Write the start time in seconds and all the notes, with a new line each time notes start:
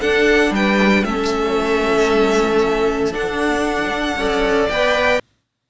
0.00 D4 A4 F#5
0.51 G3 B4 G5
1.04 A3 C#4 A4 E5
3.12 D4 F#5
4.16 C#4 A4 D5
4.69 B3 B4 G5